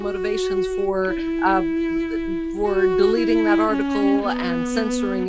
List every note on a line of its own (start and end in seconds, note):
0.00 1.05 F#4
1.07 2.64 E4
2.64 3.16 F#4
3.16 3.68 E4
3.68 4.21 C#4
4.23 5.27 B3